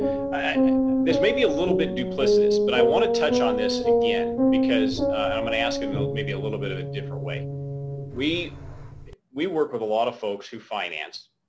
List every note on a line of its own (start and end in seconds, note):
0.00 0.54 C#4
0.54 1.09 C4
1.10 1.65 C#4
1.67 2.19 F#3
2.19 2.74 G#3
2.75 3.29 A#3
3.29 3.84 B3
3.84 4.37 A#3
4.37 4.92 C4
4.97 5.93 C#4
5.93 8.13 C#3